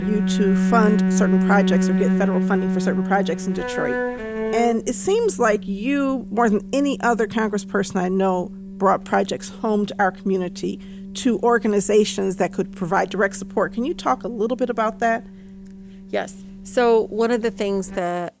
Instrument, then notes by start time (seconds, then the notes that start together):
cello
0.00 F#3
3.58 B3
4.17 A3
4.76 G3